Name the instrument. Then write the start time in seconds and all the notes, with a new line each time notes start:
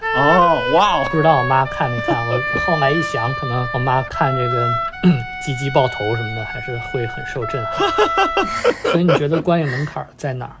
oboe
0.01 A4
0.40 B4
0.83 C#5
1.64 D5
4.12 E5
4.91 F#5
7.40 E5